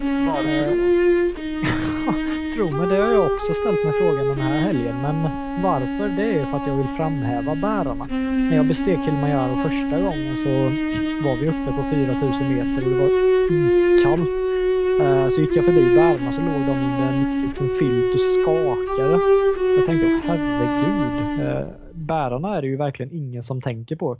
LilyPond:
\new Staff \with { instrumentName = "viola" } { \time 4/4 \tempo 4 = 89 cis'8 dis'8 f'4 dis'2 | g'4 gis'4. dis'8 cis'4~ | cis'1 | c'4 cis'2 dis'4~ |
dis'4 cis'2 fis'4 | f'4 fis'2 f'4 | cis'2 fis'2 | g'4 fis'8 e'8 d'2 | }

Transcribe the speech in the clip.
Varför då? Tro mig, det har jag också ställt mig frågan den här helgen. Men varför? Det är för att jag vill framhäva bärarna när jag besteg Kilimanjaro första gången så var vi uppe på 4000 meter och det var iskallt. Eh, så gick jag förbi bärarna så låg de under en liten filt och skakade. Jag tänkte, oh, herregud, eh, bärarna är det ju verkligen ingen som tänker på.